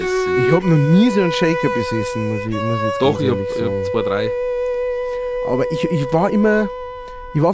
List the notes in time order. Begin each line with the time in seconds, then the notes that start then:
0.00 F#4
0.61 B4
2.51 C#5
3.13 B4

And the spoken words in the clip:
I see. Ich habe noch nie so einen Shaker besessen, muss ich, muss ich jetzt Doch, ganz ich habe ehrlich hab sagen. zwei, drei. Aber ich, ich war immer, ich war